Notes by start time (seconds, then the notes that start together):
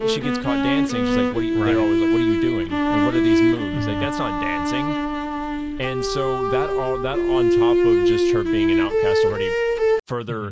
0.00 A3
0.22 B3
0.43 C#4
0.89 B3
1.35 E4
2.70 D4
3.12 E4
3.58 D4
5.82 G4
7.13 F4
8.45 E4
8.90 A4
9.35 A#4
9.78 A4